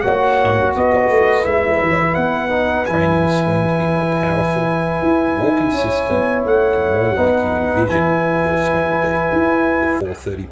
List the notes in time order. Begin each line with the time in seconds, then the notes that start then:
0.00 A#3 F#4 C#5 F#5
0.75 B3 B4 D#5
1.09 A3
1.43 G#3 E4 E5
1.81 E3
2.14 B3 F#5
2.49 D#4
2.85 E3 E4 G#5
5.02 E4
5.38 D#4
5.71 C#4 C#5
6.09 B3
6.44 A3 F#5
7.16 B3 D#4 B4
7.87 E3 E4 G#5
9.32 E4